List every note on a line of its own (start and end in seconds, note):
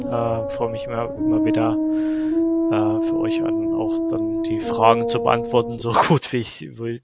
0.00 1.15 C#4
1.16 2.30 D#4
2.30 4.61 E4
4.62 5.77 A#3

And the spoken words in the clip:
Äh, freue mich immer, immer wieder äh, für euch an, auch dann die Fragen zu beantworten, so gut wie ich, wie,